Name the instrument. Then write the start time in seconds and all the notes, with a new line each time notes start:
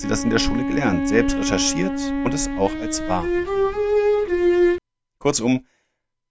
viola
0.00 C#4
2.65 D#4
3.21 F4
3.46 G4
3.73 G#4
4.26 F4